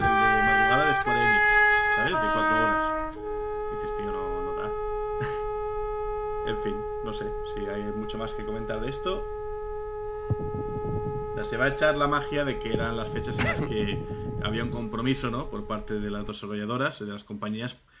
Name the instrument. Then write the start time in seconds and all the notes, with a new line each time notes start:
oboe
0.00 G4
1.04 G#4
2.11 D#4
3.15 G#4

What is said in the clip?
el de madrugada de Square Enix, ¿sabes? De cuatro horas. dices, tío, no, no da. en fin, no sé si hay mucho más que comentar de esto. O sea, se va a echar la magia de que eran las fechas en las que había un compromiso, ¿no? Por parte de las desarrolladoras, de las compañías,